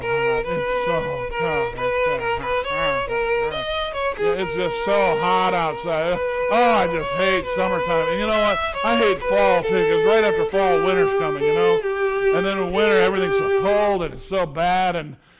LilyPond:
\new Staff \with { instrumentName = "violin" } { \time 4/4 \tempo 4 = 137 ais'4 b'2 ais'4 | b'4 ais'8 b'8 cis''4 ais'4 | dis''4 cis''8 gis'8 ais'2~ | ais'2 b'2 |
cis''4 b'2 e''4 | cis''4 b'4 a'2 | g'2 a'4 g'4~ | g'4 a'4 g'2 | }